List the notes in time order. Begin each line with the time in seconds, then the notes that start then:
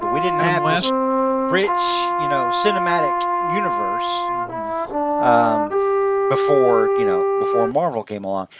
0.00 F4
0.80 C4
1.66 F4
4.48 E4
4.89 D4
5.70 G4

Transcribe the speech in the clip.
But we didn't Adam have West. this rich, you know, cinematic universe Mhm. um, before you know before Marvel came along.